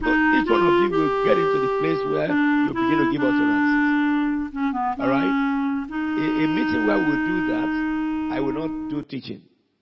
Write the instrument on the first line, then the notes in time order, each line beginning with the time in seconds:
clarinet
0.01 D#4
0.45 F4
0.89 G4
2.25 D4
2.72 E4
3.15 D4
4.51 C#4
4.72 B3
4.96 C#4
5.89 D#4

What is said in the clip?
the, each one of you will get into the place where you begin to give utterances. All right? A, a meeting where we'll do that, I will not do teaching